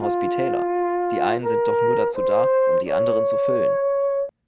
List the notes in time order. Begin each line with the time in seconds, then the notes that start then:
0.00 F4
1.42 A#4
2.14 C5
2.86 C#5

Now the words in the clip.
Hospitäler. Die einen sind doch nur dazu da, um die anderen zu füllen.